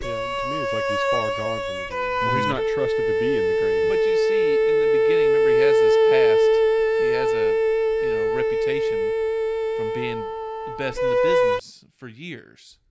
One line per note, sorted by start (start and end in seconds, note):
0.01 1.90 C#5
1.90 2.55 B4
2.56 10.95 A4
10.96 11.60 B4